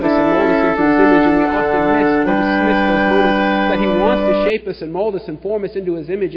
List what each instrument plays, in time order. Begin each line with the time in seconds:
0.00 bassoon D4, clarinet E4, oboe A4, flute E5
0.36 bassoon C#4
0.75 bassoon D4, clarinet D4, flute F#5
1.50 bassoon D3
2.25 bassoon G3, oboe B4, flute G5
3.77 flute D5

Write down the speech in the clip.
us and mold us into His image, and we often miss or dismiss those moments that He wants to shape us and mold us and form us into His image